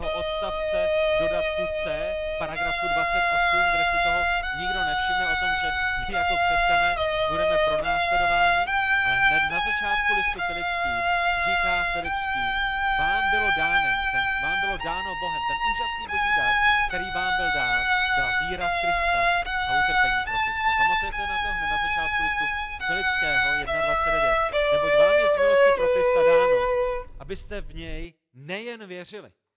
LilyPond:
\new Staff \with { instrumentName = "violin" } { \time 4/4 \tempo 4 = 71 dis''2. f''4~ | f''4~ f''16 fis''2 f''8.~ | f''16 dis''4 f''4 g''4 gis''8.~ | gis''16 f''2 g''4.~ g''16~ |
g''4. ais''4. gis''4 | fis''2 f''4 fis''4 | a''4 gis''2 fis''4 | e''4 d''4 cis''8 b'4. | }